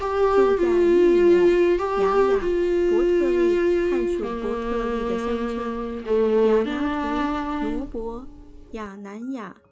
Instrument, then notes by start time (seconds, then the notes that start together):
viola
0.00 G4
0.57 F4
1.79 G4
2.41 F4
4.23 A#3
6.06 A3
6.65 D4